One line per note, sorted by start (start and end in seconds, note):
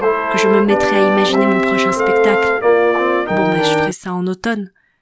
0.00 0.65 A3
0.00 0.66 E4
0.00 0.66 A4
0.00 0.66 C5
0.66 1.27 B3
0.66 1.31 D4
0.66 1.96 G4
0.66 1.32 D5
1.27 1.93 C4
1.27 1.97 E5
1.35 2.60 C4
1.96 2.61 A3
1.96 2.63 A4
1.96 2.61 F5
2.60 2.93 A#3
2.60 3.27 A#3
2.60 3.27 F4
2.60 3.26 D5
2.97 3.24 C4
3.24 3.91 D#3
3.24 3.57 D#4
3.24 3.91 A#4
3.24 3.91 G5
3.58 3.90 D4